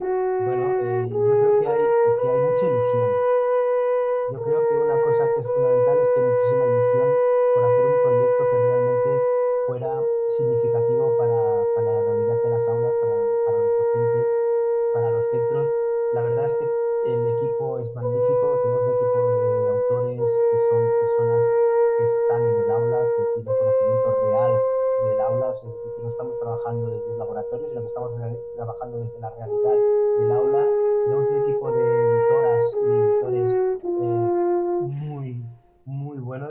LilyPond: \new Staff \with { instrumentName = "horn" } { \time 4/4 \tempo 4 = 55 fis'4 gis'8 ais'8 b'2 | ais'4 b'2.~ | b'4 ais'2.~ | ais'1~ |
ais'8 b'2 ais'4.~ | ais'4. c''2 ais'8~ | ais'2. gis'4~ | gis'4 ais'4 gis'8 fis'8 f'4 | }